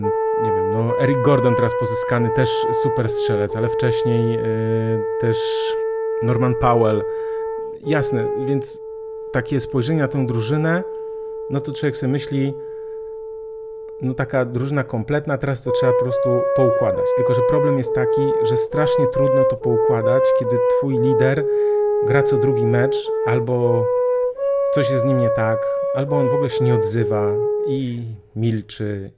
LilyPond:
\new Staff \with { instrumentName = "horn" } { \time 4/4 \tempo 4 = 69 a'4 b'4. a'4 gis'8 | a'1~ | a'4 gis'4 a'2~ | a'1~ |
a'2 b'8 cis''4 b'8~ | b'8 a'4 b'8 c''8 a'8 c''8 b'8 | a'8 gis'2 a'8 b'4 | cis''2 b'8 a'8 gis'4 | }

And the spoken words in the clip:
Nie wiem, no Eric Gordon teraz pozyskany, też super strzelec, ale wcześniej y, też Norman Powell. Jasne, więc takie spojrzenie na tę drużynę, no to człowiek sobie myśli, no taka drużyna kompletna, teraz to trzeba po prostu poukładać. Tylko, że problem jest taki, że strasznie trudno to poukładać, kiedy twój lider gra co drugi mecz, albo coś jest z nim nie tak, albo on w ogóle się nie odzywa i milczy